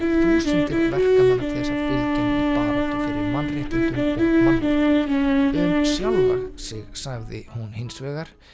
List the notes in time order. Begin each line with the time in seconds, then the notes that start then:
0.00 E4
0.45 D4
0.71 E4
0.92 F#4
1.40 D4
3.70 E4
3.95 D4
4.18 E4
4.61 D4
5.07 C#4
5.53 D4
6.00 F#4